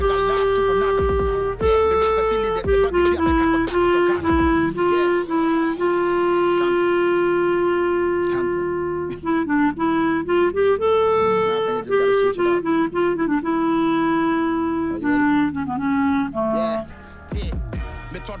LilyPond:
\new Staff \with { instrumentName = "clarinet" } { \time 4/4 \tempo 4 = 114 g'2. a'4~ | a'4 g'8 f'8 e'4 f'4 | e'4 f'4 e'4 f'4~ | f'1~ |
f'4. e'8 d'8 e'4 f'8 | g'8 a'2 g'4 f'8 | e'8 f'8 e'16 d'16 e'2~ e'8~ | e'8 d'4 cis'16 b16 cis'4 a4 | }